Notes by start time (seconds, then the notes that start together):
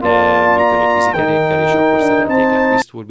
0.00 A#3 F4 D5 A5
0.58 A#5
1.12 D#3 D#4 A#4 G5
1.70 D#4
1.99 D4
2.26 C4 C5 A5